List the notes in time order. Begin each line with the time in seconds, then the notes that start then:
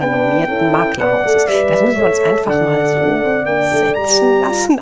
0.00 B3 D4 B4 G5
0.47 C#4 E4 A4
0.97 B3 B4 D5 F#5
1.24 A3 A4
1.47 G3 B4 E5
1.95 A3 A4 C#5
2.45 D3 D5 F#5
2.98 D4
3.23 C4
3.45 A#3 D4 G5
3.72 A3
3.94 G3 G4 A#5
4.46 F4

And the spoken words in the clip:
renommierten Maklerhauses. Das müssen wir uns einfach mal so setzen lassen,